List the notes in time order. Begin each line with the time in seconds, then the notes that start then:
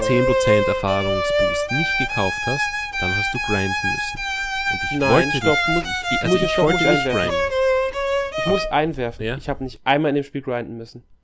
0.00 C5
0.87 D5
1.68 G5
2.08 G#5
2.92 G5
3.34 G#5
4.16 G5
5.00 G#5
5.41 F5
5.84 F#5
6.03 F5
6.25 D#5
6.66 F5
7.09 D#5
7.29 C#5
7.49 C5
7.93 C#5
8.31 D#5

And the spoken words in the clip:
10% Erfahrungsboost nicht gekauft hast, dann hast du grinden müssen. Und ich Nein, wollte stopp, nicht, muss, ich, also muss ich, stopp, wollte nicht grinden. Ich aber, muss einwerfen. Ja? Ich habe nicht einmal in dem Spiel grinden müssen.